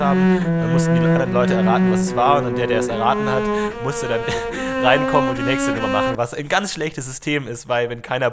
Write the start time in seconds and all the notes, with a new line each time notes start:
0.00 F#3
0.43 E3
1.24 F#3
2.07 B2
2.91 G#3
3.71 A#3
4.55 C4
5.36 C#4
5.77 C4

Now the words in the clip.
haben und dann mussten die anderen Leute erraten, was es war und dann der, der es erraten hat, musste dann reinkommen und die nächste Nummer machen, was ein ganz schlechtes System ist, weil wenn keiner